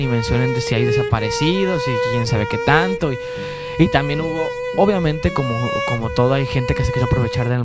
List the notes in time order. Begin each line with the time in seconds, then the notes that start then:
0.00 A#4
0.73 G#4
1.16 A#4
1.52 B4
2.24 A#4
2.99 B4
5.25 C#5
6.00 B4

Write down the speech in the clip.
y mencionen de si hay desaparecidos y quién sabe qué tanto. Y, y también hubo, obviamente, como, como todo, hay gente que se quiso aprovechar del